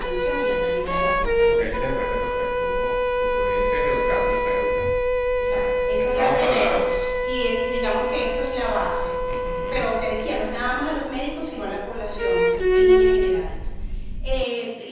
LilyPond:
\new Staff \with { instrumentName = "viola" } { \time 4/4 \tempo 4 = 143 b'2 cis''4 ais'4 | b'1~ | b'1~ | b'1~ |
b'1~ | b'1~ | b'1~ | b'4 ais'4 fis'2 | }